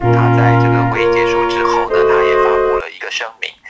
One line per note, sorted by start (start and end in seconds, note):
0.00 0.95 A#2
0.00 0.93 C#4
0.00 0.93 F4
0.00 0.93 A#4
0.93 1.88 A#3
0.93 1.87 F4
0.93 1.86 A#4
0.93 1.86 C#5
1.88 2.80 A3
1.88 2.80 F#4
1.88 2.80 C5
1.88 2.80 D#5